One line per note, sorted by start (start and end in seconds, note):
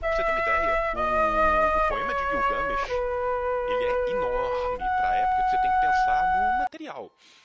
0.02 0.95 E5
0.95 1.90 D#5
1.90 2.85 C#5
2.88 4.77 B4
4.77 6.67 F#5